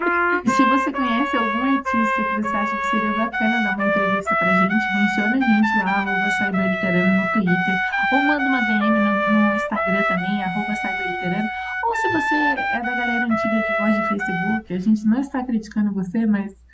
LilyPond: \new Staff \with { instrumentName = "trumpet" } { \time 4/4 \tempo 4 = 131 f'4 c''4 cis''2 | c''4~ c''16 cis''2 fis''8.~ | fis''16 d''4 e''4 fis''4. g''16~ | g''16 a''8 g''8 fis''4 e''4.~ e''16~ |
e''16 fis''4 g''4 fis''4 d''8.~ | d''4~ d''16 e''4 fis''4.~ fis''16~ | fis''2 a''4. g''8 | fis''4 e''2 fis''4 | }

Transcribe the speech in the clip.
E se você conhece algum artista que você acha que seria bacana dar uma entrevista pra gente, menciona a gente lá, arroba Cyberliterano no Twitter, ou manda uma DM no, no Instagram também, arroba Cyberliterano, ou se você é da galera antiga que gosta de Facebook, a gente não está criticando você, mas